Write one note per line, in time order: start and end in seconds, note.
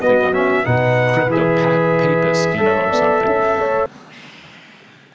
0.00 0.65 B3
0.00 0.32 B3
0.00 0.65 F#4
0.00 0.33 D#5
0.32 0.64 C#4
0.32 0.65 E5
0.64 1.26 B2
0.64 1.29 D#4
0.64 2.59 B4
0.64 1.30 F#5
1.26 2.55 E3
1.26 2.57 G#4
1.26 3.86 E5
2.57 2.91 A3
2.57 3.86 A4
2.57 2.89 C#5
2.89 3.23 B3
2.89 3.21 D5
3.24 3.57 C#4
3.24 3.56 E5
3.57 3.86 A3
3.57 3.86 C#5